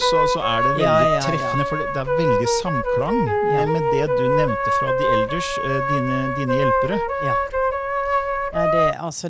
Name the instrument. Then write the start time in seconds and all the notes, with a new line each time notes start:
flute
0.00 B4
0.40 C#5
0.79 D#5
1.23 C#5
2.05 B4
2.43 A#4
2.64 C#5
2.83 B4
3.07 A#4
3.26 G#4
3.65 A#4
4.06 B4
4.47 C#5
4.86 C5
5.27 C#5
6.47 C5
6.89 A#4
7.08 C#5
7.52 C5
7.71 C#5
8.52 D#5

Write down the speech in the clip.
så, så, er det veldig ja, treffende. For det, det, er veldig samklang med, med, det du nevnte fra de elders, eh, dine, dine hjelpere. Ja. Nei, det, altså